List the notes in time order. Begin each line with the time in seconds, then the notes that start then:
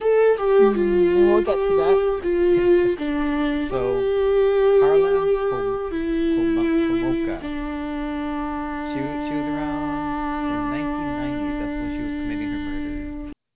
0.00 A4
0.37 G4
0.74 F4
1.45 G4
2.22 F4
2.98 D4
3.69 G4
5.91 E4
7.41 D4